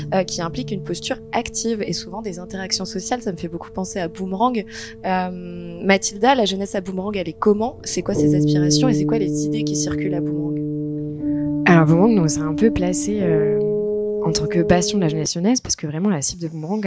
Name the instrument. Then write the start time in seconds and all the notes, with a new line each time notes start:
tuba
0.00 A3
8.14 D3
11.19 D4
13.20 G#3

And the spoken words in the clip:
qui implique une posture active et souvent des interactions sociales. Ça me fait beaucoup penser à Boomerang. Euh, Mathilda, la jeunesse à Boomerang, elle est comment? C'est quoi ses aspirations et c'est quoi les idées qui circulent à Boomerang? Alors Boomerang nous a un peu placé euh, en tant que bastion de la jeunesse jeunesse parce que vraiment la cible de Boomerang